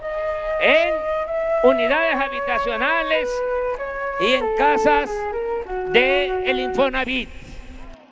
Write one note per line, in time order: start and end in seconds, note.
0.00 1.26 D#5
1.26 1.89 E5
1.89 3.13 C#5
3.13 3.76 B4
3.77 4.40 C#5
4.40 5.03 A4
5.05 5.32 G#4
5.32 5.64 A#4
5.65 6.91 F#4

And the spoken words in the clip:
en unidades habitacionales y en casas del el Infonavit,